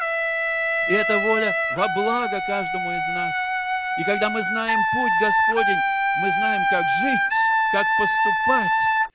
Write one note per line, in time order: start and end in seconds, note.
0.00 1.76 E5
1.77 4.64 F#5
4.66 5.55 A5
5.55 7.30 G5
7.30 9.06 A5